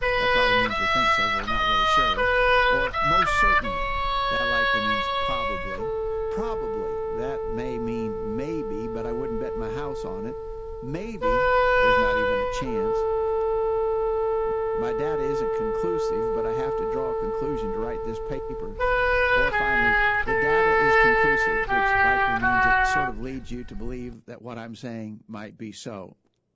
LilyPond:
\new Staff \with { instrumentName = "oboe" } { \time 4/4 \tempo 4 = 83 b'4 e''4 dis''4 b'4 | e''8 d''8 cis''2. | a'1~ | a'2.~ a'8 b'8~ |
b'4. a'2~ a'8~ | a'1~ | a'2 b'4 gis'4 | a'2 g'4 fis'4 | }